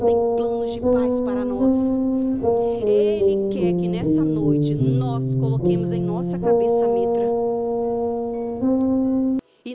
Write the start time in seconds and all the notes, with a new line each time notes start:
0.00 A#3
0.82 B3
1.59 C4
2.42 A#3
2.80 G#3
3.18 G3
3.59 F3
4.01 D#3
4.40 D3
4.78 C3
5.61 F3
6.42 A#3
8.60 C4